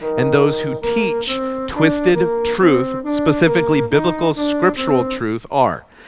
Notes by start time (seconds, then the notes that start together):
0.00 D#3
0.80 A#3
1.26 C4
1.74 D4
2.13 A#3
2.60 C4
3.03 D4
3.45 A#3
3.90 D#4
4.36 D4
4.75 C4